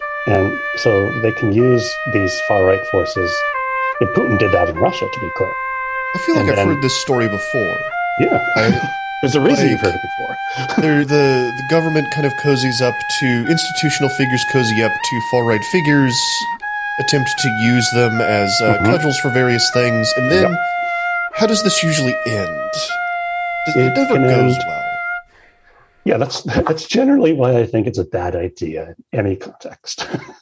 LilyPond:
\new Staff \with { instrumentName = "trumpet" } { \time 4/4 \tempo 4 = 76 d''2 dis''2 | d''8 c''8 d''4 c''2~ | c''4 dis''4 f''4 g''4~ | g''2 gis''2~ |
gis''4 fis''4 gis''4 ais''4~ | ais''4 gis''4 fis''4 f''4 | fis''4 dis''4 f''4 dis''4~ | dis''4 f''2. | }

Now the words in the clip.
and so they can use these far right forces. And Putin did that in Russia, to be clear. I feel like and I've then, heard this story before. Yeah. I, There's a reason like, you've heard it before. the, the government kind of cozies up to institutional figures, cozy up to far right figures, attempt to use them as uh, mm-hmm. cudgels for various things. And then yep how does this usually end? It, it never goes end, well. Yeah, that's that's generally why I think it's a bad idea in any context.